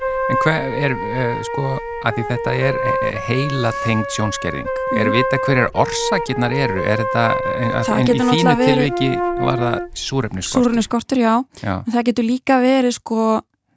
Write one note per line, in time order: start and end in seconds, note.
0.00 0.48 C5
0.48 2.05 A#4
2.06 2.32 G#4
2.32 2.58 A#4
2.59 3.11 C5
3.12 4.64 C#5
4.64 5.69 C5
5.74 6.26 A#4
6.26 6.50 G#4
6.50 6.75 A#4
6.75 8.05 C5
8.07 8.58 A#4
8.58 8.84 A4
8.86 9.91 F4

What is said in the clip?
en hver er, uh, sko, að því þetta er eh, heila tengd sjónskerðing. Er Mhm. vita hver er orsakirnar eru? Er þetta, en, í þínu tilviki var það súrefniskortur? Súrunni já, Já, en það getur líka verið sko